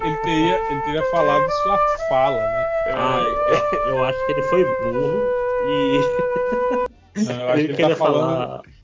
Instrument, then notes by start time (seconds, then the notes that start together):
flute
0.00 A4
0.99 C5
1.47 D5
1.98 E5
2.96 D5
3.95 C5
4.92 B4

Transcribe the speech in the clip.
Ele teria, ele teria falado sua fala, né? Ah, eu, eu acho que ele foi burro e. Não, eu acho ele que ele tá falar.